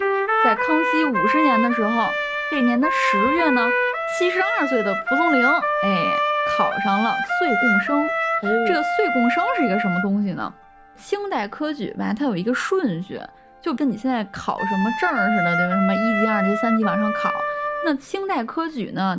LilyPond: \new Staff \with { instrumentName = "trumpet" } { \time 4/4 \tempo 4 = 107 g'8 a'8 b'4 c''4 d''4~ | d''4 c''4 b'4 e''4~ | e''4 f''4 d''2 | g''4 f''4 e''4 f''4~ |
f''2 g''2~ | g''1~ | g''2 a''4 f''4 | e''2 d''2 | }